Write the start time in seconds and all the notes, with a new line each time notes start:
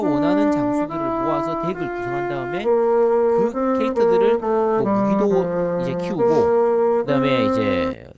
0.00 D4
0.88 E4
1.74 F4
2.63 A#3
3.52 C4
3.94 A#3
4.40 A3
4.82 G3
5.28 F3
6.16 A#3
7.05 C4